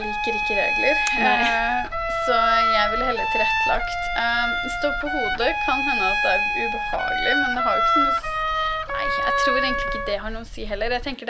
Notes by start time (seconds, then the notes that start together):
0.00 G#5
1.91 E5
3.16 A5
3.78 F5
5.05 F#5
5.40 G#5
6.98 F#5
7.57 E5
8.22 D#5
8.88 C#5